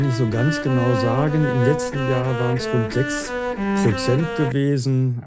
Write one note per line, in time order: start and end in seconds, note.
0.00 0.32 E4
0.34 0.66 D4
0.66 1.28 C4
1.28 1.92 B3
1.94 2.24 C4
2.24 2.57 A#3
2.58 2.90 A3
2.93 3.25 D4
3.26 3.56 B3
3.56 3.89 G3
3.91 4.19 C4
4.19 4.51 A#3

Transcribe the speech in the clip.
nicht so ganz genau sagen. Im letzten Jahr waren es rund sechs Prozent gewesen.